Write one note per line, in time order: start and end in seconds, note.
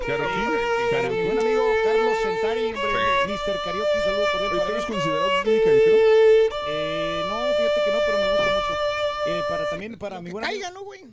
0.01 1.09 A#4
1.09 2.73 A4
2.75 3.27 C#5
3.27 4.90 D5
4.92 5.44 C#5
5.44 6.51 A4
6.51 9.78 D5